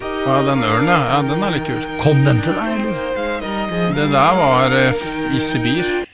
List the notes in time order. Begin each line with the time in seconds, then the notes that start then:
0.00 D#4 G4 A#4 D#5
0.53 A#3 D4 F5
1.02 D#3 D#4 G5
2.11 D#4
2.37 D4
2.64 C4 C5
2.88 A#3
3.15 G#3 F5
3.40 G3 A#4 D#5
3.69 F3 G#4
3.92 G3 A#4 F5
4.23 G#3
4.47 A#3 D4
4.99 D#3 D#4 G5
5.52 D#4
5.75 D4 F4